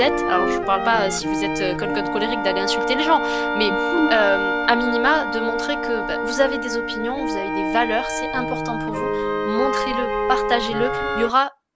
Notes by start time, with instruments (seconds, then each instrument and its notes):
0.00 tuba A#3, saxophone D4, flute F4, oboe D5
0.31 tuba G#3, saxophone C4
0.61 tuba G3, saxophone A#3, flute G4, oboe D#5
0.89 tuba F3, flute G#4, oboe F5
1.20 tuba D#3, saxophone D#4, flute A#4, oboe G5
1.78 tuba A#3, saxophone D4, oboe F5
7.14 tuba D#4, saxophone D#4, oboe G5
8.34 tuba D#3
8.91 tuba G#3, flute C5, oboe D#5
9.52 saxophone G#4
10.70 tuba C#3, flute C#5, oboe F5
11.00 tuba C#4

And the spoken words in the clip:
êtes. Alors je vous parle pas, si vous êtes, de colérique d'aller insulter les gens, mais à minima de montrer que, bah, vous avez des opinions, vous avez des valeurs, c'est important pour vous. Montrez-le, partagez-le. Il y aura